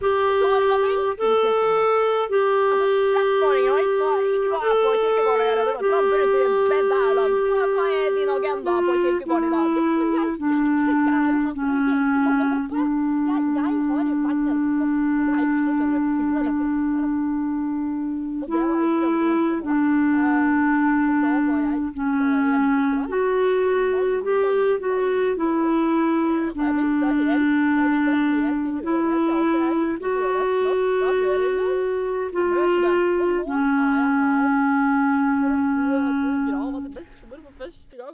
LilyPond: \new Staff \with { instrumentName = "clarinet" } { \time 4/4 \tempo 4 = 52 g'4 a'4 g'2 | a'4 g'2~ g'8 f'8 | e'4 d'4 cis'4 d'4~ | d'1 |
e'4 d'2 cis'4 | fis'4 g'8 fis'8 e'4 d'4~ | d'4 e'4 fis'2 | f'4 cis'2. | }